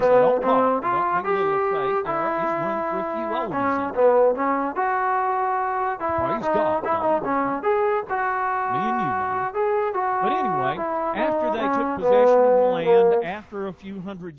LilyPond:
\new Staff \with { instrumentName = "trombone" } { \time 4/4 \tempo 4 = 145 b4 c'4 f'4 g'4~ | g'4 e'2.~ | e'8 cis'4 b4 cis'4 fis'8~ | fis'2~ fis'8 e'4 dis'8~ |
dis'8 e'8 dis'8 cis'4 gis'4 fis'8~ | fis'2. gis'4 | fis'2 e'4 dis'4 | cis'4 b2 ais4 | }